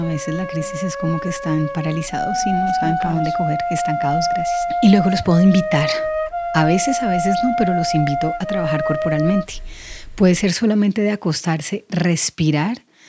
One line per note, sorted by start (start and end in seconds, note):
0.00 2.07 C#5
2.07 3.12 F#5
3.13 5.23 F5
5.23 6.29 D#5
6.30 8.40 F5
8.40 9.45 D#5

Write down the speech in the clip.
A veces la crisis es como que están paralizados y no saben para dónde coger, estancados, gracias. Y luego los puedo invitar a veces, a veces no, pero los invito a trabajar corporalmente. Puede ser solamente de acostarse, respirar